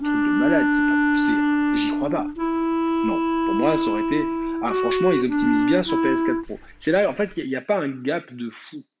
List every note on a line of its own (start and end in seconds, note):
0.00 2.33 D4
2.35 4.67 E4
4.67 5.25 F#4
5.25 5.83 D4
5.84 6.42 E4